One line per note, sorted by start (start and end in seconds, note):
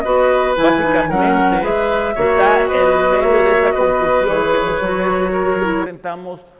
0.00 0.57 B3
0.00 0.55 F#4
0.00 1.09 B4
0.00 0.53 D#5
0.55 1.10 E3
0.55 0.80 E4
0.55 1.10 G#5
0.80 1.07 D#4
1.09 1.62 F#3
1.09 1.61 C#4
1.09 1.61 A#4
1.09 1.63 F#5
1.61 2.15 G#3
1.61 2.14 G#4
1.61 2.14 B4
1.61 2.68 E5
2.15 2.70 A#3
2.15 4.29 F#4
2.15 2.68 C#5
2.68 3.22 B3
2.68 3.21 B4
2.68 3.20 D#5
3.20 3.75 A#3
3.20 3.74 C#5
3.20 3.71 E5
3.71 4.27 B3
3.71 5.32 B4
3.71 4.24 D#5
4.27 4.80 E3
4.27 4.82 G#4
4.27 5.86 C#5
4.80 5.86 F#3
4.80 5.61 F#4
5.32 5.85 A#4
5.61 5.86 E4